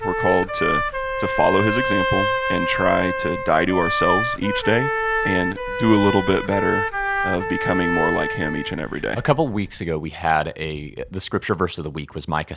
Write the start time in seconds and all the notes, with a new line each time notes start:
0.00 A4
0.47 D5
0.92 C5
3.67 D5
4.42 B4
4.62 A4
5.56 B4
6.50 A4
6.91 G4
7.38 A4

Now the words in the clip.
We're called to to follow his example and try to die to ourselves each day and do a little bit better of becoming more like him each and every day. A couple weeks ago, we had a the scripture verse of the week was Micah